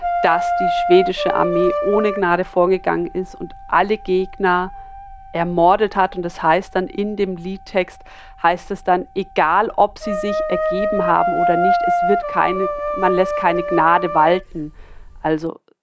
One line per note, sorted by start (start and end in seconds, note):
0.00 1.11 F5
1.16 2.20 D5
2.20 9.97 G5
10.01 11.12 D#5
11.12 12.22 F5
12.22 14.44 D5